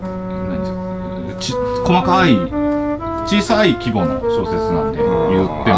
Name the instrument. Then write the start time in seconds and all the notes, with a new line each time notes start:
bassoon
0.00 F#3
1.48 B3
1.99 C4
2.50 D4
2.98 E4
3.45 F4
3.97 C4
4.21 A#3
4.43 A3
4.96 A#3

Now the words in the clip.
何ち細かい小さい規模の小説なんで言っても。